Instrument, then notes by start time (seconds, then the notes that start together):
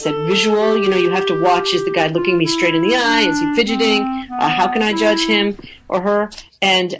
clarinet
0.00 A4
0.58 G4
2.13 F4
2.42 E4
3.01 D4
3.64 C4
4.27 B3
4.88 E4